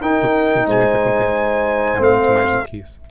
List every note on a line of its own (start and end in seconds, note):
0.00 0.66 D#4
0.00 1.97 D#4
0.00 0.66 A#4
0.00 0.68 G5
0.66 1.98 G#3
0.66 2.66 C5
0.66 2.02 G#5
1.97 2.65 A3
1.97 2.64 C4
1.97 2.66 F5